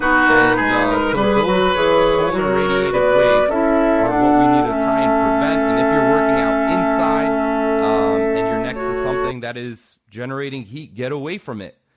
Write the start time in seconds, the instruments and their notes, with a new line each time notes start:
0.00 bassoon B3, clarinet D#4, oboe F#4, flute B4
0.27 bassoon A#3
0.56 bassoon G#3, oboe G#4
0.90 oboe A#4
1.15 bassoon G3, clarinet G#4, oboe B4
1.46 bassoon F#3, clarinet F#4
1.72 bassoon E3, clarinet G#4, flute C#5
2.31 bassoon F#3, clarinet F#4
2.37 oboe A#4
2.92 bassoon B3, oboe B4, flute D5
3.48 bassoon C#4, clarinet E4, oboe A4, flute E5
4.07 bassoon D4, clarinet D4, flute F#5
4.65 bassoon A3, clarinet C#4, flute E5
8.73 clarinet F#4, flute C#5